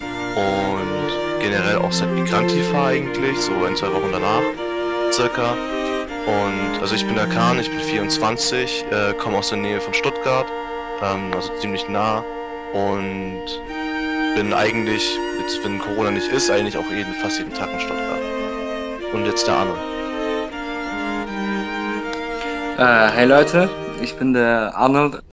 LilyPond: <<
  \new Staff \with { instrumentName = "violin" } { \time 4/4 \tempo 4 = 79 f''4 d''4 c''2 | ais'4. c''8 d''4 dis''4 | f''4 g''2 f''4~ | f''1~ |
f''2 g''4 ais''4~ | ais''4 gis''4 g''4 f''4 | dis''4 d''4 dis''4 f''4 | g''4 f''4 dis''2 | }
  \new Staff \with { instrumentName = "violin" } { \time 4/4 ais'2~ ais'8 a'16 g'16 a'4 | f'4 g'8 a'8 ais'4. g'8 | ais'1~ | ais'1~ |
ais'1~ | ais'2. c''4~ | c''4 ais'4. a'8 ais'4~ | ais'1 | }
  \new Staff \with { instrumentName = "viola" } { \time 4/4 d'8 dis'8 f'4. c'8 f'8 dis'8 | d'4 dis'4 f'4 dis'4 | d'4 dis'2 d'4~ | d'1~ |
d'2 dis'4 f'4~ | f'8. dis'16 f'4 dis'4 c'4~ | c'4 f'4 dis'4 d'4 | dis'4. d'8 g'2 | }
  \new Staff \with { instrumentName = "cello" } { \time 4/4 ais,8 c8 d8 dis8 f2 | ais,4 dis4 ais4 c'4 | ais8 gis8 g8 f8 dis4 ais4~ | ais1~ |
ais2 dis'4 d'4~ | d'2 dis'4 a4~ | a4 ais4 c'4 ais8 gis8 | g8 gis8 ais4 dis2 | }
>>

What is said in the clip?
und generell auch seit Migrantifa eigentlich, so ein, zwei Wochen danach circa. Und also ich bin der Kahn, ich bin 24, äh, komme aus der Nähe von Stuttgart, ähm, also ziemlich nah und bin eigentlich, jetzt wenn Corona nicht ist, eigentlich auch jeden, fast jeden Tag in Stuttgart. Und jetzt der Arne. Äh, hey Leute, ich bin der Arnold,